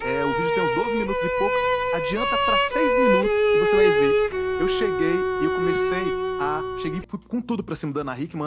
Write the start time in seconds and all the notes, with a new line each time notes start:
0.00 A#4
1.06 B4
2.15 C#5
2.70 B4
3.22 G#4
4.31 F#4